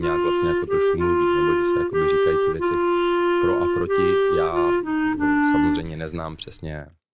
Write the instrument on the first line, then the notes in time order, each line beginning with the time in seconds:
clarinet
0.00 F4
0.67 G4
0.97 F4
1.90 G4
2.58 F4
3.86 G4
4.51 F4
4.82 D#4
5.16 D4